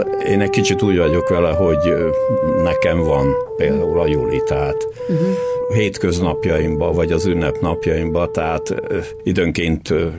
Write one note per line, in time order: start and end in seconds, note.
0.01 0.99 G4
0.99 1.49 C5
1.49 1.99 D5
1.99 2.97 C5
2.97 3.46 B4
3.46 4.95 A4
4.96 5.95 B4
5.95 9.41 A4